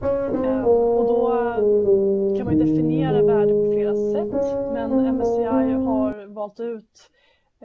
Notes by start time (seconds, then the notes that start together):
0.02 C#4
0.32 C4
0.62 A#3
1.54 G#3
1.84 G3
2.47 D#3
3.08 G#3
4.32 C#4
4.90 C4
5.19 A#3
5.49 C4